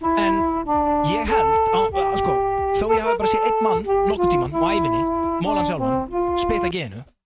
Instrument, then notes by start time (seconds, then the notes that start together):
saxophone
0.01 E4
0.64 D4
1.28 A4
1.90 G4
2.85 A4
3.03 A#4
3.18 A4
3.83 G4
4.14 F4
4.49 E4
5.42 D4
5.76 C4
6.08 F4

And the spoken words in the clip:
En ég held á, á, sko, þó ég hafi bara séð einn mann nokkuð tíman á æfinni, mólan sjálfan splitta geinu,